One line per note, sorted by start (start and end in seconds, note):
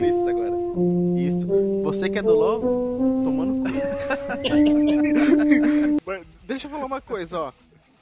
0.00 0.74 F4
0.74 1.48 F3
1.48 2.23 G3
2.23 2.60 A3
2.61 2.98 B3
2.98 3.73 C4
3.73 4.48 C#4
4.49 5.99 D4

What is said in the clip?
tristes agora. Isso. Você que é do LOL, tomando cu. Deixa eu falar uma coisa, ó.